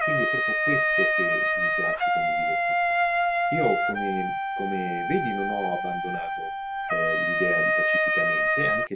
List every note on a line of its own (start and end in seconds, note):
0.00 1.97 D#5
1.99 3.94 F5
3.94 6.89 G5
6.89 8.86 D#5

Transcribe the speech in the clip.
quindi è proprio questo che mi piace condividere con te. Io, come, come vedi, non ho abbandonato eh, l'idea di pacificamente, anche